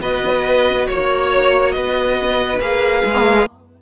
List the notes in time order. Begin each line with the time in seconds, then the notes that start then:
0.00 B3 F#4 B4 D#5
0.87 A#3 C#5
1.71 B3 B4 D#5
2.59 A#3 G#4 F5
3.05 G#3